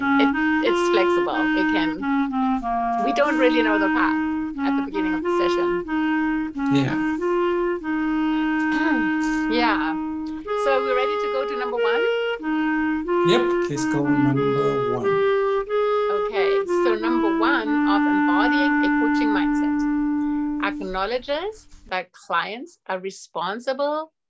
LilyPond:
\new Staff \with { instrumentName = "clarinet" } { \time 4/4 \tempo 4 = 92 cis'8 dis'8 f'4 dis'4 cis'8 c'8 | ais4 dis'2 cis'8 dis'8 | f'4 dis'4 cis'8 dis'8 f'4 | dis'1 |
gis'2 ais'4 dis'4 | f'4 dis'8 d'8 gis'4 g'4 | gis'4 g'8 f'8 e'4 d'4~ | d'1 | }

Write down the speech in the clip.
it, it it's flexible. It can. We don't really know the path at the beginning of the session. Yeah. yeah. So we're ready to go to number one. Yep. Let's go number one. Okay, so number one of embodying a coaching mindset acknowledges that clients are responsible